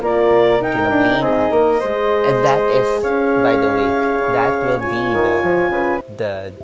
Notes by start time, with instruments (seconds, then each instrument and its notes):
0.00 bassoon A#3, horn F4, flute A#4, clarinet D5
0.60 bassoon D#4, horn D#4, clarinet G5
0.89 bassoon D4
1.20 bassoon C4, flute G#4, clarinet D#5
1.50 bassoon A#3, flute A#4
1.79 bassoon G#3, horn G#4, flute C5
3.02 bassoon C#4, flute C#5, clarinet F5
4.19 bassoon C#3
4.79 horn F4, clarinet G#5
5.12 bassoon D#3
5.42 bassoon F3
5.69 bassoon C#3, flute B4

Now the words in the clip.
you're gonna blame others. And that is by the way, that will be the the